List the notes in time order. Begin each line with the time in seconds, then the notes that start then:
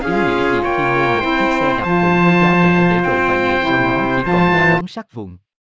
0.00 C#4 F4 G#4 F5
0.62 A#3 C#5 G5
1.19 C4 E4 C5
1.82 F3 F4 A5
3.03 C4 G5
3.59 C3 E4
4.22 F3 F4 A5
4.51 E3